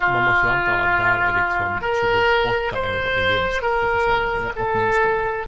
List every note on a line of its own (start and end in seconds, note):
0.00 1.81 F4
1.81 2.71 A#4
2.74 3.62 C5
3.62 4.52 A#4
4.55 5.46 A4